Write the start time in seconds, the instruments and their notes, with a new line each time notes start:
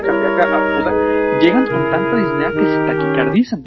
0.00 tuba G3, saxophone E4, trumpet A#4, clarinet C#5
0.44 saxophone D#4
0.85 tuba G#3, trumpet G#4, clarinet B4
1.67 tuba C#3, saxophone E4, clarinet A#4
2.51 tuba D#3, saxophone D#4, trumpet G4
2.93 saxophone C#4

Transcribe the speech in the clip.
cardíaca aguda llegan con tanta disnea que se taquicardizan.